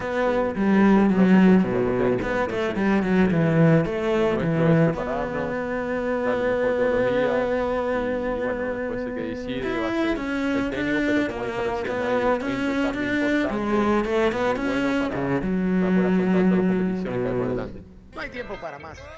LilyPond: \new Staff \with { instrumentName = "cello" } { \time 4/4 \tempo 4 = 109 b4 g4 fis4 b,4 | b8 a8 g8 fis8 e4 a4 | e4 b2.~ | b1~ |
b4. e'4 cis'4 d'8~ | d'8 ais4 b4 cis'4 d'8~ | d'8 gis4 a8 b8 cis'4 cis8 | fis2. b,4 | }